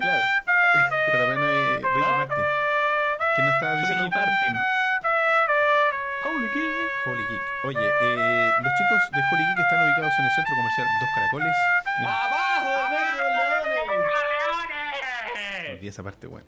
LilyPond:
\new Staff \with { instrumentName = "trumpet" } { \time 4/4 \tempo 4 = 132 g''4 f''4 dis''4 d''4 | c''4 d''2 e''4 | fis''4 g''4 fis''4 e''4 | d''4 cis''2.~ |
cis''4 d''4 e''4 f''4 | g''4 f''4 g''4 a''4~ | a''4 f''4 g''2~ | g''4 f''4 dis''8 d''4. | }